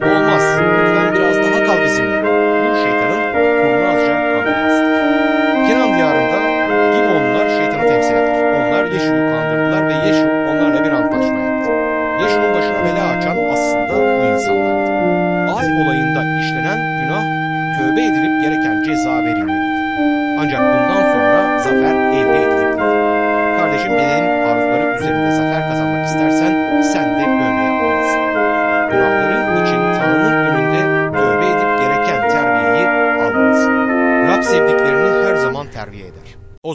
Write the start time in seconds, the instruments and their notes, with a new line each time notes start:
0.00 tuba D#3, horn D#4, trumpet G4 A#4
0.56 tuba F3, trumpet G#4
1.10 tuba G3, trumpet A#4 D#5
2.20 tuba G#3, trumpet C5 F5
3.32 tuba A#3, horn D4, trumpet A#4
4.43 horn D#4, tuba D#4, trumpet G5
4.99 tuba D4
5.54 tuba C4, trumpet C5
6.09 tuba A#3
6.66 tuba G#3, trumpet F5
7.77 tuba A#3, horn D4, trumpet A#4
8.88 tuba D#3, horn D#4, trumpet G5
10.01 tuba D#4
10.55 tuba D4
11.11 tuba C4, trumpet C5
11.64 tuba A#3
12.21 tuba G#3, trumpet F5
12.79 tuba F3
13.31 tuba A#3, horn D4, trumpet A#4
13.88 tuba G#3, horn C4
14.45 tuba G3, horn D4
14.99 tuba F3
15.56 tuba D#3, horn D#4, trumpet G5
17.76 tuba D#4
18.87 trumpet F5
19.47 trumpet G5
19.96 tuba D4
20.54 tuba C4, horn D4, trumpet D5
21.11 tuba B3
21.65 tuba C4, horn D#4, trumpet G4
22.25 tuba A#3
22.77 tuba G#3, trumpet C5 F5
23.85 tuba A#3, horn D4, trumpet A#4
24.99 tuba D#3, horn D#4, trumpet G5
26.10 tuba D#4
26.68 tuba D4
27.21 tuba C4, trumpet C5
27.79 tuba A#3
28.33 tuba G#3, trumpet F5
28.88 tuba G3, trumpet A#4 G5
29.46 tuba F3, trumpet G#4
29.99 tuba D#3, trumpet A#4
30.54 trumpet G4
31.11 tuba G#3, trumpet C5 F5
32.22 tuba A#3, horn D4, trumpet A#4
33.32 tuba C4, horn D#4, trumpet D#5
33.87 horn F4, trumpet A4
34.45 tuba A#3, horn G4, trumpet A#4